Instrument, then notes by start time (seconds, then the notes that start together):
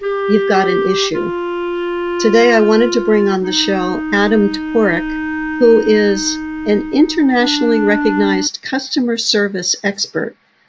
clarinet
0.00 G4
1.11 F4
3.40 D#4
7.38 D4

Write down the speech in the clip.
you've got an issue. Today I wanted to bring on the show Adam Toporek, who is an internationally recognized customer service expert.